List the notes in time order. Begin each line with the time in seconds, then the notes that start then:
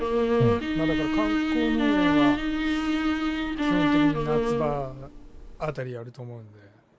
0.00 A#3
0.61 D#4
1.78 D4
2.36 D#4
3.58 D4
4.14 A#3